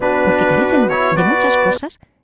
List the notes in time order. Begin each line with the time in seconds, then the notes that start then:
0.00 B3 D4 F#4 B4
0.89 E4 C#5
1.16 F#4 B4 D5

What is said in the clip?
porque carecen de muchas cosas